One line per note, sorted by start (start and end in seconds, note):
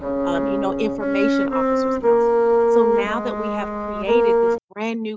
0.00 0.98 C#3
0.98 1.49 C#4
1.49 2.00 C4
2.02 3.03 A#3
3.04 4.05 G#3
4.06 4.57 A#3